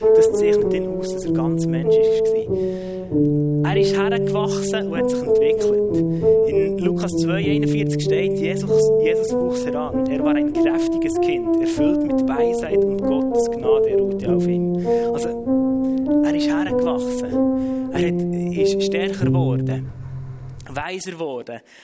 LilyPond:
\new Staff \with { instrumentName = "tuba" } { \time 4/4 \tempo 4 = 97 a8 gis8 fis4 e4 a4 | fis4 d4 g2 | b8 a8 gis8 e8 a8 g8 f8 e8 | d4 g4 a4 b4 |
c'8 d'8 e'4 f'8 e'8 d'8 c'8 | ais8 g8 c'8 ais8 a8 g8 f4 | ais4 c'4 d'4 b4 | c'4 f4 g4 c4 | }